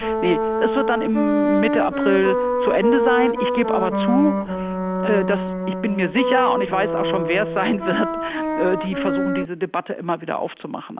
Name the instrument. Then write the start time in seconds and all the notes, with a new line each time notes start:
bassoon
0.00 A3
1.13 D4
1.90 C#4
2.22 B3
2.80 A#3
3.34 B3
3.62 A3
3.89 G3
4.46 F#3
6.13 B3
6.67 E3
7.78 E4
8.32 D#4
8.90 C#4